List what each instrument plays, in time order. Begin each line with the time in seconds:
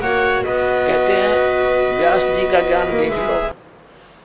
0.00 double bass A#3, viola F#4 C#5, clarinet F#5
0.43 double bass B3, viola B4, clarinet D#5
2.90 double bass A#3
3.08 double bass G#3, viola G#4, clarinet E5